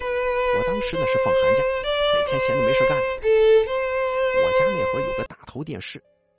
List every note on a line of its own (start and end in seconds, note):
0.00 0.92 B4
0.92 1.83 C5
1.83 2.27 D5
2.27 3.18 C5
3.22 3.66 A4
3.66 5.26 C5